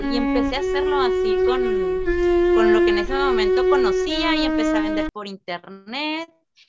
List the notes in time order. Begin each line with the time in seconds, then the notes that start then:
0.00 C#4
0.56 F#4
2.05 F4
3.07 F#4
4.08 D#4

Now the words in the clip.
Y empecé a hacerlo así con, con lo que en ese momento conocía y empecé a vender por internet